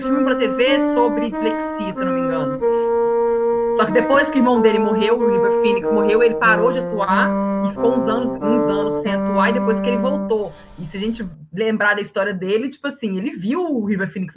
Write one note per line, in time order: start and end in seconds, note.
0.00 0.65 C4
0.65 1.29 D4
1.31 1.95 D#4
1.95 2.59 C4
2.60 3.87 A#3
3.87 4.51 D#4
4.52 5.17 A3
5.17 5.81 A#3
5.81 6.43 D#3
6.43 7.07 F3
7.08 7.72 G3
7.74 8.39 C3
8.39 9.04 D3
9.04 10.33 G3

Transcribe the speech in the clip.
filme para TV sobre dislexia, se eu não me engano. Só que depois que o irmão dele morreu, o River Phoenix morreu, ele parou de atuar e ficou uns anos, uns anos sem atuar, e depois que ele voltou. E se a gente lembrar da história dele, tipo assim, ele viu o River Phoenix